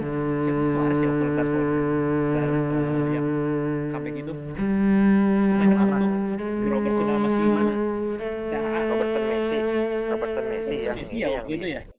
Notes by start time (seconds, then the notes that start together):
0.00 D3
4.57 G3
6.38 G#3
8.19 A3